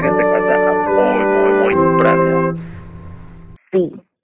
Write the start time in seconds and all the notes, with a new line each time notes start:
0.00 F#3 D4 A4 D5
0.86 G3 G4 B4
1.70 E3 C4 C5